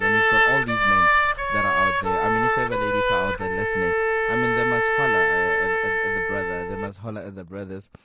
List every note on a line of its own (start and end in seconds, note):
0.00 0.66 A4
0.67 1.34 D5
1.37 2.04 C#5
2.04 2.70 A4
2.70 3.37 B4
3.39 6.89 A4